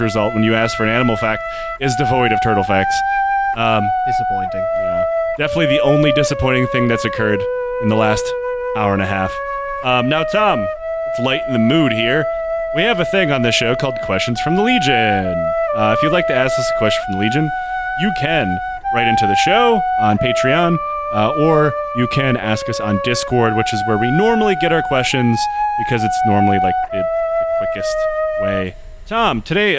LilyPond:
\new Staff \with { instrumentName = "flute" } { \time 4/4 \tempo 4 = 67 e''2 fis''4 g''4 | fis''4 e''4 d''4 cis''4 | b'2 cis''4 dis''4 | e''1 |
fis''4 e''8 d''8 e''4 fis''4~ | fis''4 g''4 fis''8 e''8 d''4~ | d''4 cis''4 fis''2 | gis''4 fis''4 e''4 dis''4 | }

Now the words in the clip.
result when you ask for an animal fact, is devoid of turtle facts. Um, Disappointing. yeah, definitely the only disappointing thing that's occurred in the last hour and a half. Um, now, Tom, let's lighten the mood here. We have a thing on this show called Questions from the Legion. Uh, if you'd like to ask us a question from the Legion, you can write into the show on Patreon, uh, or you can ask us on Discord, which is where we normally get our questions because it's normally like the, the quickest way. Tom, today